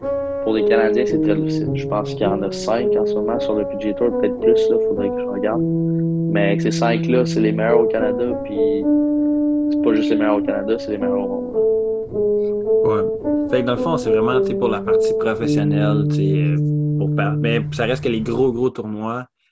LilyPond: \new Staff \with { instrumentName = "tuba" } { \time 4/4 \tempo 4 = 109 cis'4 gis4 dis4 cis4 | fis4 gis4 cis'4. b8 | a4 b4 e2~ | e2 a8 b8 cis'8 a8 |
d'2. cis'4 | b4 a4 gis4 a4 | d'8 cis'8 b8 a8 g4 a4 | d1 | }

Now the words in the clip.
pour les Canadiens, c'est très difficile. Je pense qu'il y en a cinq en ce moment sur le PGA Tour, peut-être plus, il faudrait que je regarde. Mais ces cinq-là, c'est les meilleurs au Canada, puis c'est pas juste les meilleurs au Canada, c'est les meilleurs au monde. Ouais. Fait que dans le fond, c'est vraiment pour la partie professionnelle, euh, pour mais ça reste que les gros, gros tournois,